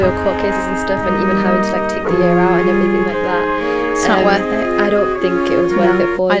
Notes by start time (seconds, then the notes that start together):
0.00 G#3 C4 D#4 G#4
1.02 G3 A#3 D#5
2.06 F3 F4 G#4 C#5
2.58 G3
3.09 G#3 D#4 C5
3.58 A#3 C#5
4.15 C4 D#5
4.63 F4
4.93 F#4
5.14 C#4 F4 C#5
5.68 F#3 A#4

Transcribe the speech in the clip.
your court cases and stuff, and even having to like take the year out and everything like that, It's not um, worth it. I don't think it was worth No, it for I you.